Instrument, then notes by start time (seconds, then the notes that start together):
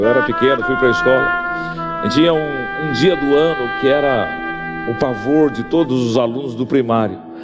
oboe
0.02 D4
0.29 E4
0.59 F4
1.75 E4
2.33 G4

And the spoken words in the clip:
eu era pequeno, fui para a escola. E tinha um, um dia do ano que era o pavor de todos os alunos do primário.